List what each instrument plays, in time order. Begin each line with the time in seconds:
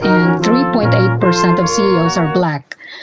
0.00 tuba D#3, trombone D#4, horn F#4, trumpet A#4
0.22 trombone C#4
0.37 tuba F3, trombone C4, horn F4, trumpet A4
0.79 tuba A#2, trombone C#4, trumpet A#4
1.20 tuba F3, trombone F4, horn A4, trumpet C5
1.60 tuba A#3, horn A#4, trumpet C#5
2.03 trombone F#4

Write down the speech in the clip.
and three point eight percent of CEOs are black.